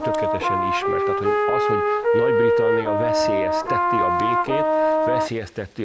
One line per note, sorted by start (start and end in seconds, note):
0.00 0.41 D#4
0.42 0.81 F4
0.81 1.22 G4
1.23 2.03 G#4
2.03 2.84 A#4
2.84 3.65 D#4
3.65 4.46 F4
4.49 5.28 D#4